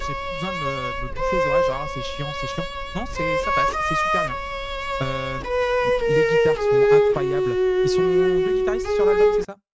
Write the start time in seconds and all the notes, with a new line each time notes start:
0.00 C#5
1.16 C5
1.71 C#5
3.15 C5
3.43 C#5
3.72 D#5
4.28 C#5
5.43 B4
6.00 A#4
6.56 G#4
7.15 F#4
8.84 G#4